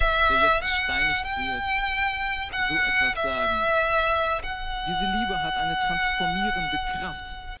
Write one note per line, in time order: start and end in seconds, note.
0.00 0.61 E5
0.61 1.23 F#5
1.23 2.50 G5
2.52 3.15 F#5
3.16 4.42 E5
4.42 7.57 F#5